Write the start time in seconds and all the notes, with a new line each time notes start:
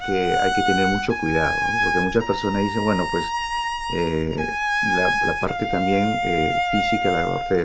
0.00 F#5
1.10 G#5
2.19 A#5
4.37 G#5
5.47 F5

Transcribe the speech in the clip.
que hay que tener mucho cuidado, porque muchas personas dicen, bueno, pues eh, la, parte también eh, física, la parte